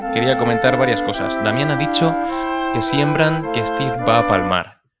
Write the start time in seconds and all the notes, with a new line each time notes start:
0.00 A3 C4 A4 F5
0.60 B3 D4
1.12 C4 E4 G4 E5
1.73 D4 F5
2.28 E4 C5 G5
2.86 B4
3.41 A3 C5 F5
3.96 B3 D4 D5